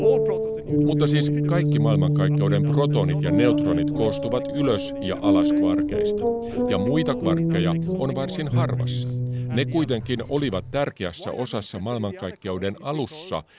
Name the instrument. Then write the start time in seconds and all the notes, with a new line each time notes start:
tuba
0.00 A3
0.68 D3
3.27 D4
3.94 C#4
5.21 D4
5.91 G#3
6.21 A#3
6.55 B3
7.21 E3
7.86 F#3
8.50 B2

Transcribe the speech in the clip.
Mutta siis kaikki maailmankaikkeuden protonit ja neutronit koostuvat ylös- ja alaskvarkeista. Ja muita kvarkkeja on varsin harvassa. Ne kuitenkin olivat tärkeässä osassa maailmankaikkeuden alussa.